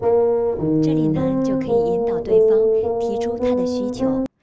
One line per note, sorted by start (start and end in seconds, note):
0.01 0.58 A#3
0.58 1.15 D#3
1.15 1.67 C4
1.67 2.24 A#3
2.28 2.83 A3
2.83 3.39 A#3
3.39 3.96 B3
3.99 4.26 C4